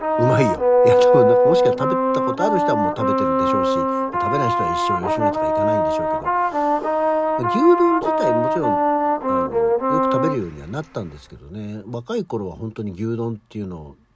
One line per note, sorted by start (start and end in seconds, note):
0.00 0.58 D#4
0.58 1.77 B3
1.77 2.36 C4
2.36 2.96 D4
2.96 4.12 C4
4.12 5.01 F4
5.06 5.18 D#4
5.18 5.32 D4
5.32 6.22 D#4
6.25 6.52 F4
6.52 6.82 D4
6.83 7.42 D#4
7.42 8.02 F4
8.04 8.61 D#4
8.61 9.20 D4
9.21 9.50 C4
9.50 9.79 A#3
9.79 10.38 C4